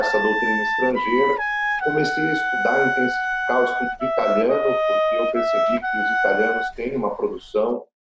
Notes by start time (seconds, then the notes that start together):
0.00 A5
0.94 B5
1.37 G#5
1.80 F#5
3.99 E5
4.48 D#5
5.33 E5
5.81 F#5